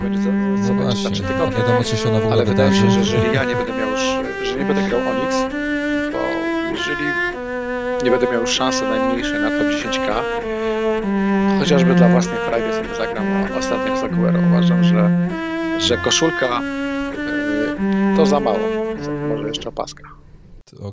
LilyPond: \new Staff \with { instrumentName = "cello" } { \time 4/4 \tempo 4 = 98 g2 c'8 b8 a4 | g4 a8 b8 c'4 g'8 g8 | c'4 d'4 e'4 f'4 | b2 c'4 d'4 |
c'8 ais8 a4 g4 f4 | ais8 a8 ais8 g8 c'4 f4~ | f4 e'4 f'4 cis'4 | d'4 g4 a4 d4 | }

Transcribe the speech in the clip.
będzie za, co no będzie właśnie, za trzy tygodnie. Wiadomo, czy się ona w ogóle Ale wydarzy. wydaje mi się, że jeżeli ja nie będę miał już, że nie będę grał o nic, bo jeżeli nie będę miał już szansy najmniejszej na top 10k, to chociażby dla własnej Friday sobie zagram ostatni raz Aguero. Uważam, że, że no. koszulka e, to za mało. Może jeszcze opaska. Okay.